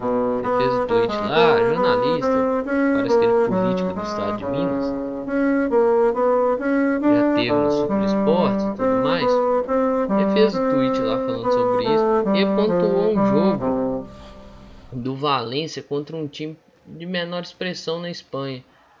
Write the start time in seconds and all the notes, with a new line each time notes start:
0.00 B2
0.42 B3
0.89 A#3
1.07 G#3
1.34 A#3
1.74 B3
2.20 C4
2.65 C#4
3.07 A#3
3.49 F#3
3.95 G#3
4.39 C#3
5.26 C#4
5.70 A#3
6.13 B3
6.58 C#4
7.01 D4
7.47 D3
7.87 G3
8.78 C4
9.18 B3
9.67 C4
10.07 G3
10.51 C4
11.42 B3
11.83 A3
12.24 G3
12.66 F3
13.14 G3
13.58 C3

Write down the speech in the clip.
Ele fez o tweet lá, jornalista, parece que ele é política do estado de Minas. Já teve no Super Esporte e tudo mais. Ele fez o tweet lá falando sobre isso. E pontuou um jogo do Valência contra um time de menor expressão na Espanha.